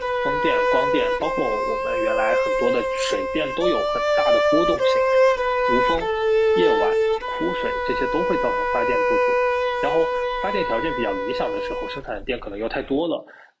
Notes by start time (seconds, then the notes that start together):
0.00 B4
1.22 C5
3.59 D5
4.79 C5
5.37 B4
5.99 A4
7.20 B4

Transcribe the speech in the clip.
风电、光电，包括我们原来很多的水电都有很大的波动性，无风、夜晚、枯水这些都会造成发电不足。然后发电条件比较理想的时候，生产的电可能又太多了，